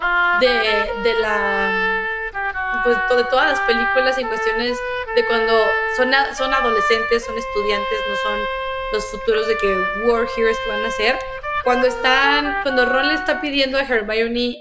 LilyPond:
\new Staff \with { instrumentName = "oboe" } { \time 4/4 \tempo 4 = 142 f'4 g'8 a'8 ais'4 a'4~ | a'4. g'8 fis'2 | g'2 a'4 b'4 | a'2. d''4~ |
d''4 c''2.~ | c''2 d''2 | c''2. d''8 c''8 | ais'4 a'8 g'8 fis'2 | }